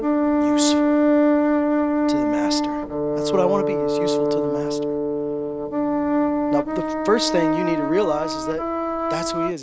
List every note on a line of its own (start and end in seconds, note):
0.00 2.86 D4
2.88 5.70 D3
5.70 6.65 D4
6.65 8.55 D#4
8.56 9.52 E4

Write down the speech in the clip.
useful to the Master. That's what I want to be, is useful to the master. Now, the first thing you need to realize is that that's who he is.